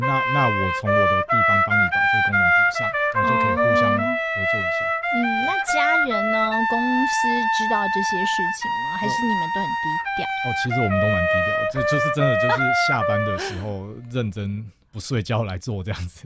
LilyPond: \new Staff \with { instrumentName = "trumpet" } { \time 4/4 \tempo 4 = 143 c''2 d''4 e''4 | f''8 g''4 f''4 e''8 d''8 c''8~ | c''8 d''4 e''2~ e''8 | f''8 g''4 f''4 e''4 a''8~ |
a''1~ | a''8 ais''2.~ ais''8 | g''4. f''8 dis''2 | d''4 dis''4 f''4 d''4 | }